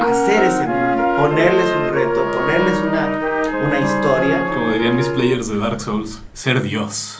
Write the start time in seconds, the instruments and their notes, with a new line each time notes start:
0.00 bassoon A#3, clarinet C#4, oboe A#4, flute F#5
0.34 bassoon C4, clarinet D#4
0.65 bassoon C#4, clarinet F4, oboe G#4, flute F5
0.97 oboe A#4
1.28 bassoon A3, oboe C5, flute D#5
1.92 bassoon A#3, oboe A#4, flute C#5
2.24 bassoon G#3
2.56 bassoon G3, clarinet D#4
2.86 flute D#5
3.19 bassoon D#3, oboe G4
3.46 bassoon G#3, oboe G#4, flute C5
3.80 bassoon G3
4.13 bassoon F3, clarinet C#4, flute C#5
4.45 clarinet D#4
4.76 bassoon C#3, clarinet F4, flute A#4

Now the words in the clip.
hacer ese mundo, ponerles un reto, ponerles una, una historia. Como dirían mis players de Dark Souls, ser Dios.